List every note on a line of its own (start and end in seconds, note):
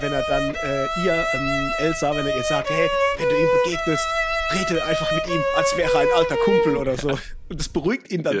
0.00 0.53 D#5
0.54 2.11 E5
2.11 2.64 D#5
2.64 3.17 C#5
3.18 3.71 B4
3.72 4.74 E5
4.74 5.26 D#5
5.28 5.80 C#5
5.82 6.30 B4
6.30 6.83 A#4